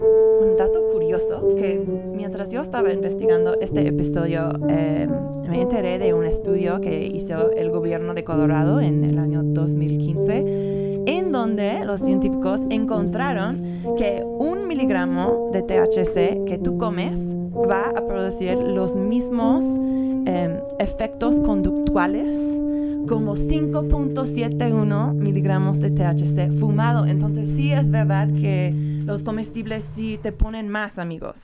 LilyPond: \new Staff \with { instrumentName = "tuba" } { \time 4/4 \tempo 4 = 65 a4. g8 fis4 g8 a8 | d4 d'8 cis'8 b8 a8 g4 | a4 d2 g4~ | g4 c'4 f4 ais4 |
c'8 ais8 a8 g8 f4 ais4 | b4 c'4 cis'4 d'4~ | d'4 d2.~ | d1 | }